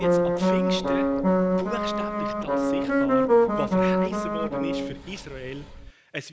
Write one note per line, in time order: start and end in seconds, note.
0.00 0.39 F3
0.39 0.80 F#3
0.82 1.22 C#3
1.22 1.63 F#3
1.64 2.45 G#3
2.46 2.86 C#3
2.87 3.07 C#4
3.07 3.27 C4
3.27 3.47 A#3
3.47 3.67 G#3
3.70 4.10 F#3
4.10 4.49 G#3
4.49 4.90 C#3